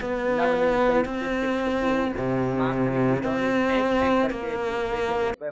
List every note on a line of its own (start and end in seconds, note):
0.00 1.05 B3
1.05 2.12 C4
2.17 3.23 C3
3.23 4.30 C4
4.30 5.34 A#3